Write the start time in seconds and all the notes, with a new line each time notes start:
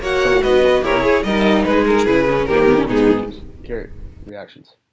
0.00 A#3 F#4 C#5 F#5
0.42 B3 B4 D#5
0.82 E4 G4 A#4 C#5
1.00 G#4
1.23 G3 D#4 A#4 D#5
1.64 G#3 G#4 B4
1.86 A#4
2.06 C#3 E4 B4
2.30 C#4
2.45 D#3 A#3 G4 A#4
2.66 B3
2.76 C#4
2.86 G#2 B3 D#4 G#4